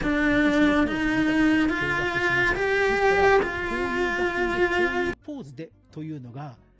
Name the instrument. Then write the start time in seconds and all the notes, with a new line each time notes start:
cello
0.02 D4
0.87 D#4
1.69 F4
2.55 G4
3.42 F4